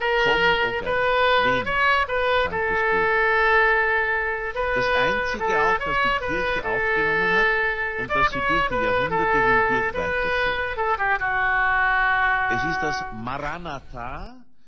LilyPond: \new Staff \with { instrumentName = "oboe" } { \time 4/4 \tempo 4 = 145 ais'2 b'2 | cis''4 b'4 a'2~ | a'2. b'4~ | b'4 a'4 cis''4 b'4 |
a'2.~ a'8 d''8 | cis''4 b'4 a'2 | b'2 a'8 g'8 fis'4~ | fis'1 | }